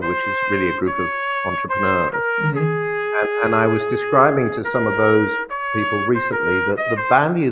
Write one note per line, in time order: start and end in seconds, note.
0.01 0.85 C5
0.86 1.68 C#5
1.68 2.11 C5
2.12 2.55 A#4
2.55 4.64 G#4
4.64 5.48 A#4
5.49 6.12 C#5
6.14 6.31 C5
6.31 6.74 A#4
6.76 6.96 D#5
6.96 7.18 C5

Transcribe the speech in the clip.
which is really a group of entrepreneurs. Mm-hmm. And, and I was describing to some of those people recently that the value